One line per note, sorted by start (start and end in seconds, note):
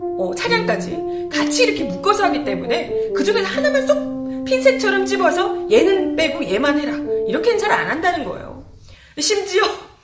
0.00 0.44 F4
0.45 0.89 F3
0.90 1.32 F4
1.32 1.76 D4
1.77 2.20 C#4
2.20 2.42 D4
2.43 2.63 C4
2.63 2.85 A#3
2.88 3.08 A3
3.08 3.53 G3
3.53 5.29 C4
5.29 5.74 F4
5.75 5.95 E4
5.95 6.17 D4
6.19 6.63 C#4
6.64 7.04 D4
7.04 7.93 A3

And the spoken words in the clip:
어, 차량까지 같이 이렇게 묶어서 하기 때문에 그 중에서 하나만 쏙 핀셋처럼 집어서 얘는 빼고 얘만 해라 이렇게는 잘 안 한다는 거예요. 심지어